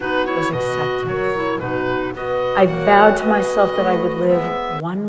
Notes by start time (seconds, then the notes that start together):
0.00 B3 D#4 F#4 B4
0.26 E4 C#5
0.51 B2 F#4 B4 D#5
1.06 F#3 A#4 C#5
1.35 E4
1.59 B2 D#4 F#4 B4
2.14 B3 F#4 B4 D#5
2.67 A#3 C#5 F#5
3.19 B3 B4 D#5
3.77 A3
4.28 G#3 B3 E5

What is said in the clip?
was acceptance. I vowed to myself that I would live one